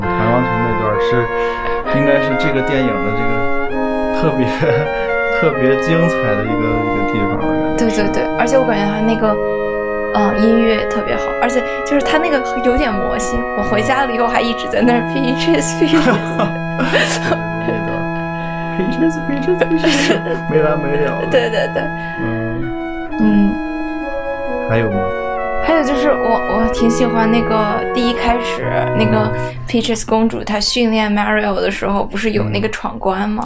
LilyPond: <<
  \new Staff \with { instrumentName = "trumpet" } { \time 4/4 \tempo 4 = 65 c''4 cis''4 dis''8 f''16 fis''16 f''4 | gis''4 fis''16 g''16 f''8 dis''4 f''4 | g''2 dis''2 | e''4 fis''4 dis''2 |
gis''1~ | gis''1~ | gis''8 fis''8 gis''2 fis''8 e''8 | dis''4 cis''2 b'4 | }
  \new Staff \with { instrumentName = "horn" } { \time 4/4 a'4 ais'4 gis'2~ | gis'4 cis''4 c''4 ais'4~ | ais'2 c''2 | cis''2 b'2~ |
b'1~ | b'1~ | b'2 cis''2 | b'2 ais'4 fis'4 | }
  \new Staff \with { instrumentName = "trombone" } { \time 4/4 f'2 dis'4 cis'4 | dis'4 ais'4 gis'8 g'8 f'4 | dis'2. gis'4~ | gis'4 fis'2. |
e'1~ | e'1~ | e'2. fis'4~ | fis'4 gis'4 fis'8 e'8 dis'4 | }
  \new Staff \with { instrumentName = "tuba" } { \time 4/4 f4 ais4 c'4 cis'4 | c'4 ais4 c'4 d'4 | dis'4 dis4 gis2 | cis'4 ais4 b2 |
e1~ | e1 | e'4 dis'4 cis'8 b8 ais4 | b4 e4 fis4 b,4 | }
>>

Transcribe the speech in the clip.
啊，弹钢琴那段是，应该是这个电影的这个特别特别精彩的一个一个地方了，感觉。对对，对，而且我感觉他那个，呃，音乐也特别好，而且就是他那个有点魔性。我回家了以后还一直在那儿 peaches peaches。对对对，那段 peaches peaches peaches 没完没了。对对对，嗯，嗯。还有吗？还有就是我我挺喜欢那个第一开始那个嗯 Peaches 公主她训练 Mario 的时候，不是有那个闯关吗？